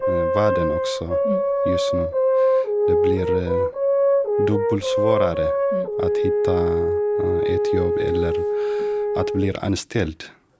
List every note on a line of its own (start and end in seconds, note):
0.00 1.06 C5
1.07 2.12 C#5
2.12 2.64 C5
2.64 3.16 G#4
3.16 3.43 A#4
3.45 3.72 B4
3.72 4.25 C#5
4.25 4.51 G#4
4.51 4.77 A#4
4.81 5.32 C5
5.32 5.84 C#5
5.84 9.56 G#4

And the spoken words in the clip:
världen också mm. just nu. Det blir dubbelt svårare mm. att hitta ett jobb eller att bli anställd.